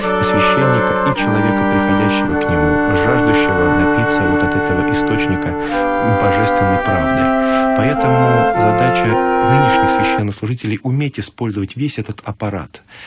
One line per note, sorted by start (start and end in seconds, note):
0.00 1.16 F#3
0.00 1.15 D4
0.00 1.13 A4
0.00 0.57 D5
0.59 1.14 C5
1.14 2.29 G3
1.14 6.81 D4
1.14 2.29 G4
1.14 2.27 A#4
2.29 5.69 D3
2.29 5.70 F#4
2.29 5.68 A4
5.68 6.83 B3
5.68 7.96 G4
5.68 6.81 F5
6.82 8.53 C4
6.82 7.96 C4
6.82 7.93 E5
7.93 8.52 A3
7.93 8.53 C5
7.93 9.06 F5
8.53 9.09 F3
8.53 9.66 F4
8.53 9.07 A4
9.07 10.21 C4
9.07 10.20 A#4
9.07 10.21 G5
9.66 10.21 E4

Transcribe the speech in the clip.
священника и человека, приходящего к нему, жаждущего напиться вот от этого источника божественной правды. Поэтому задача нынешних священнослужителей уметь использовать весь этот аппарат